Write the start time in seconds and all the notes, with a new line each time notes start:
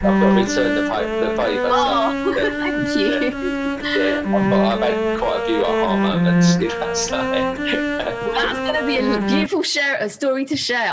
0.02 G3
0.46 D4
0.94 A3
1.42 B3
1.87 C#4
2.39 D4
3.32 C#4
3.80 D4
4.24 G3
4.72 A3
5.19 A#3
5.65 A3
5.88 G3
6.13 F3
6.61 A#3
7.08 C4
7.56 D4
8.02 A#3
8.51 C4
8.74 A#3
8.98 G#3
9.21 G3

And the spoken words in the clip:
I've got to return the pay- the favour. Oh, so, yeah, thank you. Yeah, yeah I've, got, I've, had quite a few aha moments. You know, so. well, that's going to be a beautiful share, a story to share.